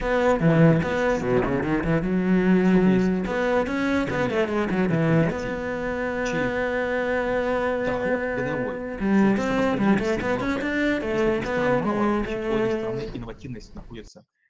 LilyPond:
\new Staff \with { instrumentName = "cello" } { \time 4/4 \tempo 4 = 147 b4 e4 b4 b,8 cis8 | dis8 e8 fis2. | b4 cis'4 b8 a8 gis8 fis8 | e4 b2.~ |
b1~ | b2 g4 c'4 | g8 a8 b8 cis'8 d'4 a4 | b4 gis4 a2 | }